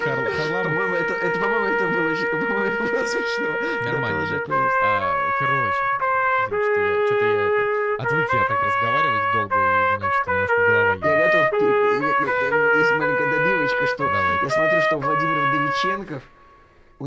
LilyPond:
\new Staff \with { instrumentName = "trumpet" } { \time 4/4 \tempo 4 = 120 ais'1~ | ais'1~ | ais'4 c''4 cis''2 | c''4 gis'2. |
ais'8 c''8 cis''2 c''4 | cis''8 b'8 ais'4 dis''4 gis'4 | cis''8 b'8 ais'4 b'2 | cis''4 dis''4 cis''2 | }